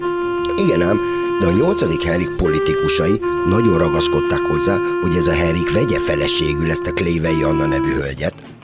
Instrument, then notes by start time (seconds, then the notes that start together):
clarinet
0.00 F4
2.41 G4
3.18 F4
7.22 E4